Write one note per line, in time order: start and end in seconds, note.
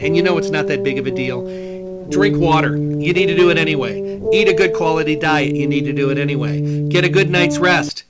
0.00 1.05 G3
1.05 2.08 F#3
2.08 3.13 D3
3.14 4.19 G3
4.23 5.23 A3
5.23 7.34 D3
7.34 7.87 D4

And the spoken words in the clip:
And you know, it's not that big of a deal. Drink water. You need to do it anyway. Eat a good quality diet. You need to do it anyway. Get a good night's rest.